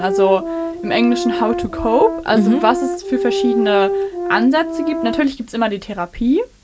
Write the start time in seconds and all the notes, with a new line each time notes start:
0.00 G4
0.36 E4
0.74 F4
1.67 E4
2.25 F4
3.01 G4
4.11 F4
4.51 E4